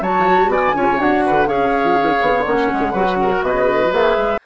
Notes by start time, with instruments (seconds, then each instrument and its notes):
0.00 bassoon F#3, clarinet F#4, oboe C#5, flute A5
0.47 bassoon B3, oboe D5, flute G#5
0.74 bassoon C#4, clarinet F4, oboe C#5
0.97 bassoon D4, clarinet F#4, flute F#5
1.25 oboe B4
1.46 bassoon C#4, clarinet G#4, oboe C#5, flute F5
2.21 bassoon B3
2.44 bassoon A#3, clarinet C#4, flute F#5
2.72 bassoon G#3
2.92 bassoon F#3, clarinet F#4, oboe B4
3.20 oboe A#4
3.41 bassoon B3, oboe B4, flute D#5
3.91 bassoon A#3, clarinet G#4, flute E5
4.16 bassoon G#3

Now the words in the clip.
من نمی‌خوام بگم ظلم خوبه که باشه که ما بشیم یه خانواده. نه